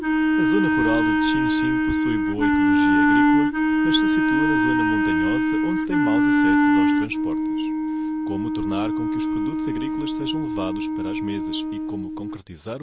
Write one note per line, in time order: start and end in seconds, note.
0.00 2.35 D#4
2.37 3.51 D4
3.51 5.87 D#4
5.88 7.05 D4
7.05 12.35 D#4